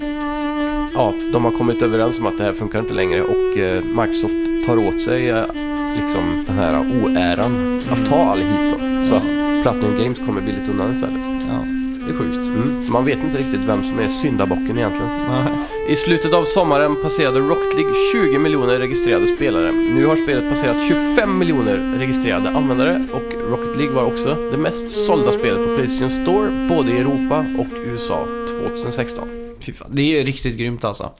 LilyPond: \new Staff \with { instrumentName = "viola" } { \time 4/4 \tempo 4 = 65 d'4 e'2 fis'4 | e'2 d'4 c'4 | b8 c'8 d'8 c'8 d'8 b8 c'4~ | c'4 b4 c'2 |
d'4 a'4 g'2~ | g'8 f'8 e'4 d'4 c'4~ | c'4 ais2 gis8 ais8 | c'2 ais2 | }